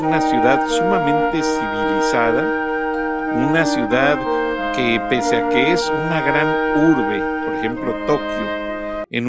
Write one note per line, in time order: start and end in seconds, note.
0.00 0.65 D#4
0.00 0.98 D#4
0.00 3.88 A#4
0.00 0.67 G5
0.68 1.30 A#3
0.68 1.33 F5
1.01 1.31 D4
1.30 3.23 D#3
1.30 5.16 D#4
1.30 4.54 G5
3.25 3.56 D#4
3.56 3.89 D4
3.89 4.21 C4
3.89 5.17 C5
4.24 4.56 A#3
4.54 5.22 G#3
4.54 5.80 F5
5.16 5.80 D4
5.16 7.75 A#4
5.22 5.84 A#3
5.80 7.77 D#3
5.80 9.04 D#4
5.80 7.73 G5
7.75 9.04 G#3
7.75 9.04 C5
7.75 9.04 D#5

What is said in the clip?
una ciudad sumamente civilizada, una ciudad que pese a que es una gran urbe, por ejemplo Tokio, en